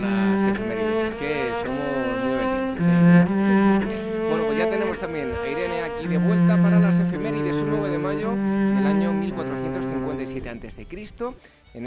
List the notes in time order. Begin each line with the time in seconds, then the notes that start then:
0.00 G3
0.57 A3
1.11 A#3
1.66 C4
2.78 F3
3.26 G3
3.84 A3
4.94 A#3
6.04 F3
7.13 D3
8.21 G3
9.30 C3